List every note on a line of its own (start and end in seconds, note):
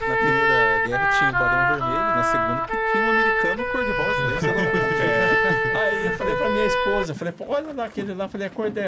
0.00 0.88 A4
0.91 1.32 G4
1.32 1.76 F4
1.79 2.68 E4
2.68 3.57 A4
3.57 4.42 B4
4.42 6.18 A4
6.19 7.06 B4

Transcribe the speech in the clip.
Na primeira guerra tinha o Barão Vermelho, na segunda que tinha um americano cor-de-rosa. Deve ser alguma coisa assim. É. Aí eu falei pra minha esposa, falei, olha lá aquele lá, falei, a cor é